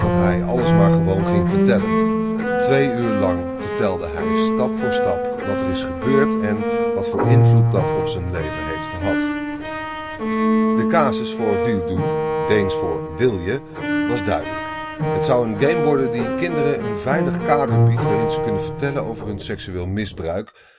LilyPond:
\new Staff \with { instrumentName = "double bass" } { \time 4/4 \tempo 4 = 100 f4 e4 f8 g8 a4 | b4 c'4 gis4 a4 | b4 c'4 a4 ais4 | ais,4 dis4 dis'4 d'4 |
dis'4 a2 ais4 | dis2. d'4 | dis'4 dis4 ais4 c'8 ais8 | gis8 f8 ais8 ais,8 dis2 | }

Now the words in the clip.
dat hij alles maar gewoon ging vertellen. Twee uur lang vertelde hij stap voor stap wat er is gebeurd en wat voor invloed dat op zijn leven heeft gehad. De casus voor Vildoe, Deens voor Wilje, was duidelijk. Het zou een game worden die kinderen een veilig kader biedt waarin ze kunnen vertellen over hun seksueel misbruik,